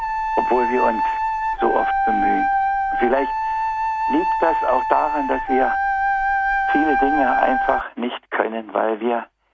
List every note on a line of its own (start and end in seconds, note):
0.00 1.56 A5
1.57 3.13 G5
3.13 5.46 A5
5.46 7.80 G5